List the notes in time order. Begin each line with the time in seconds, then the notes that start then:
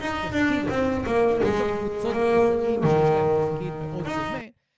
0.00 D#4
0.32 D4
0.69 C4
1.06 A#3
1.43 G#3
2.12 A#3
2.83 D#3
4.05 D#4